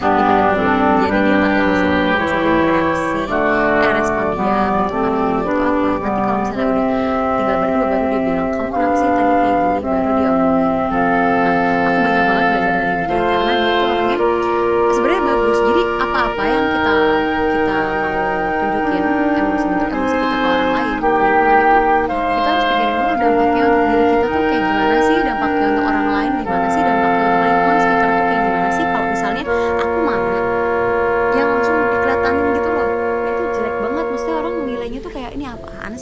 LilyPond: <<
  \new Staff \with { instrumentName = "flute" } { \time 4/4 \tempo 4 = 55 g'8 a'8 b'4 cis''4 d''4~ | d''2 e''2 | f''4 e''4 f''2~ | f''4 d''2 g''4~ |
g''2~ g''16 gis''4 g''8.~ | g''16 f''2 g''4.~ g''16~ | g''16 f''2~ f''8. cis''4~ | cis''1 | }
  \new Staff \with { instrumentName = "oboe" } { \time 4/4 d'4 g'2 fis'4 | g'1~ | g'2 a'2 | c''4 ais'2.~ |
ais'2~ ais'16 c''4 g'8.~ | g'16 c''4 ais'2~ ais'8.~ | ais'16 a'2~ a'8. f'4~ | f'1 | }
  \new Staff \with { instrumentName = "clarinet" } { \time 4/4 b8 c'8 d'4 e'4 a4 | b8 c'8 d'8 b8 c'2 | d'4 c'2. | f'2. dis'4~ |
dis'1~ | dis'4~ dis'16 d'4 dis'4 d'8.~ | d'16 c'2~ c'8. ais4~ | ais1 | }
  \new Staff \with { instrumentName = "bassoon" } { \time 4/4 g,4 g8 fis8 e4 d4 | g8 a8 b8 g8 c'2 | b4 c'4 f2 | a4 ais2 dis4~ |
dis16 dis'4 d'4 c'4 ais8.~ | ais16 gis4 ais4 dis4.~ dis16~ | dis16 f2~ f8. ais4~ | ais1 | }
>>